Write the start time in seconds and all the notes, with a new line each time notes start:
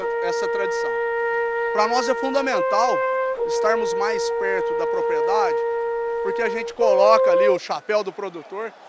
0.00 A#4
2.50 C5
3.37 A#4
6.78 C5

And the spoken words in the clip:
essa tradição. Para nós é fundamental estarmos mais perto da propriedade, porque a gente coloca ali o chapéu do produtor